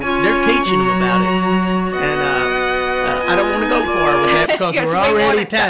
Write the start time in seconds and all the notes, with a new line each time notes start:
0.00 C#4 F4 C#5 G#5
0.65 F#3 F#4 A#5
1.92 B3 D#5 F#5
3.19 F4 G#5
3.54 D#4
3.82 A#3 F4 D5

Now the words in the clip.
they're teaching them about it. And uh, uh, I don't want to go far with that because Yes, we're we already time.